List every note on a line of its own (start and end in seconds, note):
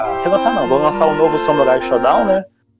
0.00 0.30 E4
0.00 0.30 G4
0.00 0.92 C5
0.00 0.61 G5
0.30 0.60 C4
0.30 0.58 E4
0.58 0.89 F3
0.58 2.06 F4
0.58 1.78 A5
0.89 1.19 G3
0.89 1.22 A#4
1.20 1.49 A3
1.20 1.79 C5
1.49 1.78 A#3
1.78 2.38 C4
1.78 2.38 A#4
1.78 2.38 G5
2.10 2.38 E4